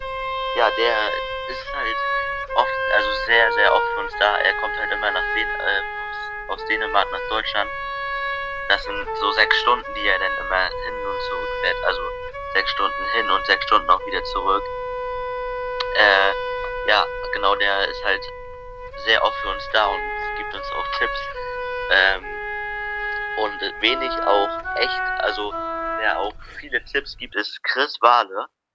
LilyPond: \new Staff \with { instrumentName = "oboe" } { \time 4/4 \tempo 4 = 73 c''2 cis''4 c''4 | ais'4 gis'2. | a'8 b'8 cis''4.~ cis''16 b'16 a'4 | cis''4 b'2 cis''4~ |
cis''4 b'2.~ | b'2. cis''4 | gis'4 cis''4 b'4 gis'4~ | gis'4 e'4 fis'4 e'4 | }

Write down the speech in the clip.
ja, der ist halt oft, also sehr, sehr oft für uns da. Er kommt halt immer nach Den äh, aus, aus Dänemark nach Deutschland. Das sind so sechs Stunden, die er dann immer hin und zurück fährt. Also sechs Stunden hin und sechs Stunden auch wieder zurück. Äh, ja, genau, der ist halt sehr oft für uns da und gibt uns auch Tipps. Ähm, und wenig auch echt, also wer auch viele Tipps gibt, ist Chris Wahle,